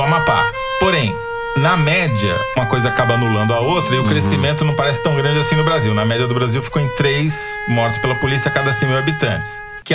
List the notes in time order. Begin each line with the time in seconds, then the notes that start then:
0.03 A#4
0.52 C5
1.06 A#4
2.06 C5
2.57 G4
3.60 C5
4.15 A#4
6.70 B4
7.28 G#4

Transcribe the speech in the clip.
Amapá. Porém, na média, uma coisa acaba anulando a outra e o crescimento não parece tão grande assim no Brasil. Na média do Brasil ficou em três mortes pela polícia a cada 100 mil habitantes, que